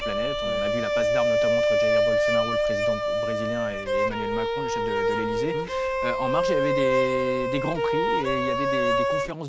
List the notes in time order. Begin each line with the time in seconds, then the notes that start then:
0.00 D5
3.86 C5
4.11 A#4
5.68 C5
7.74 A#4
8.24 C#5